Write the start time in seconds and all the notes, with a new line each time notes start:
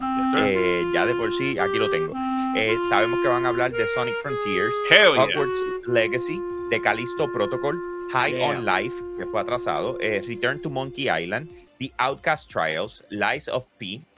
0.00 C4
0.53 F4
1.56 G4
2.11 C4
2.65 F4
3.70 A#4
4.25 G#4
5.33 F#4
5.79 F4